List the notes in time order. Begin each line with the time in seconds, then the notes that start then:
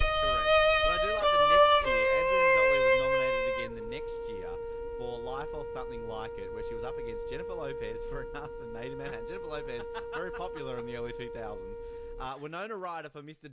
0.00 D#5
1.22 D5
1.84 C5
3.67 A#4